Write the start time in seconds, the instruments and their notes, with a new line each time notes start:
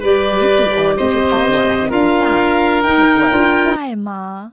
0.00 tuba G3, clarinet G4, oboe B4, violin D5
0.96 tuba C4, oboe C5, violin D#5
1.89 tuba D4, clarinet F4, oboe A#4, violin F5
2.82 tuba D#4, clarinet D#4, violin G5
3.30 tuba D4, clarinet F4